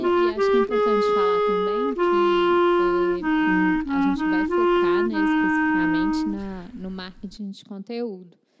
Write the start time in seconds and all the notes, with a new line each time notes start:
0.00 F4
0.35 G4
0.67 G#4
1.96 F4
3.19 D#4
3.84 C#4
4.16 D#4
4.47 F4
5.10 D#4